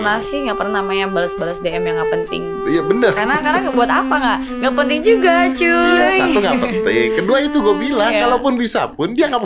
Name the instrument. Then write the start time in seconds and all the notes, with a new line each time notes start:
viola
0.00 G4
1.71 A4
2.27 G4
3.38 C4
4.47 B3
5.04 C4
5.55 B3
6.13 C4
6.42 B3
6.70 A3
7.28 D4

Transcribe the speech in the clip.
pernah sih nggak pernah namanya balas-balas DM yang nggak penting. Iya benar. Karena karena buat apa nggak nggak penting juga cuy. Iya, satu nggak penting. Kedua itu gue bilang, Iya. kalaupun bisa pun dia nggak